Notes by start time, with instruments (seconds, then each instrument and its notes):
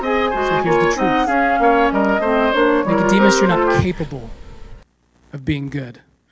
0.00 bassoon C4, clarinet G#4, oboe D#5, flute G#5
0.30 bassoon G#3, clarinet F#4, oboe C5
0.64 bassoon A#3, clarinet F4, oboe C#5
0.94 bassoon C4, clarinet D#4, oboe D#5, flute F#5
1.26 clarinet C#4, bassoon C#4, oboe G#4, flute F5
1.59 bassoon A#3, oboe C#5
1.91 bassoon G3, oboe A#4, flute D#5
2.19 bassoon A3, clarinet C4, oboe C5
2.52 bassoon A#3, clarinet D4, flute C#5
2.84 bassoon G3, clarinet E4, oboe A#4
3.01 clarinet F4
3.16 bassoon C4, clarinet G4, flute C5
3.47 bassoon A3, clarinet F4, oboe A4
3.66 oboe G4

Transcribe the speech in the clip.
So, here's the truth Nicodemus, you're not capable of being good